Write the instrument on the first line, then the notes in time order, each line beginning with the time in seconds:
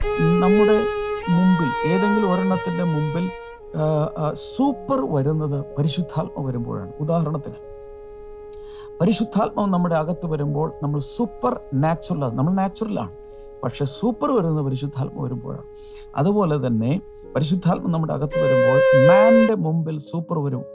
violin
0.02 G#4
1.22 A#4
3.58 G#4
18.32 C5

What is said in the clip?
നമ്മുടെ മുമ്പിൽ ഏതെങ്കിലും ഒരെണ്ണത്തിന്റെ മുമ്പിൽ സൂപ്പർ വരുന്നത് പരിശുദ്ധാത്മ വരുമ്പോഴാണ്. ഉദാഹരണത്തിന് പരിശുദ്ധാത്മാവ് നമ്മുടെ അകത്ത് വരുമ്പോൾ നമ്മൾ സൂപ്പർ നാച്ചുറൽ നമ്മൾ നാച്ചുറലാണ് പക്ഷെ സൂപ്പർ വരുന്നത് പരിശുദ്ധാത്മ വരുമ്പോഴാണ്. അതുപോലെ തന്നെ പരിശുദ്ധാത്മ നമ്മുടെ അകത്ത് വരുമ്പോൾ മാന്റെ മുമ്പിൽ സൂപ്പർ വരും.